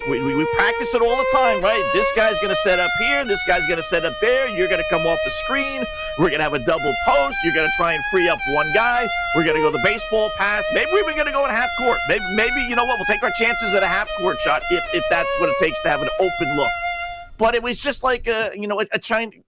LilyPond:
\new Staff \with { instrumentName = "violin" } { \time 4/4 \tempo 4 = 111 ais'2 c''4 cis''4 | dis''4 f''4 fis''4 dis''4~ | dis''1~ | dis''8 f''4 g''4 gis''4 g''8~ |
g''8 f''4 ais'8 f''8 dis''4.~ | dis''4. f''4 fis''4 gis''8~ | gis''8 f''4. dis''4 f''8 dis''8 | cis''4 dis''4 f''2 | }